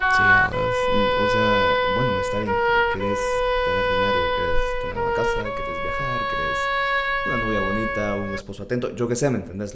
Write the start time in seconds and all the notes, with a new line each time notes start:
0.00 F#4
0.51 B4
2.46 A#4
2.99 B4
4.95 A#4
5.44 C#5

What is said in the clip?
Sí, a mm, O sea, bueno, está bien, querés tener dinero, querés tener una casa, querés viajar, querés una novia bonita, un esposo atento, yo que sé, ¿me entendés?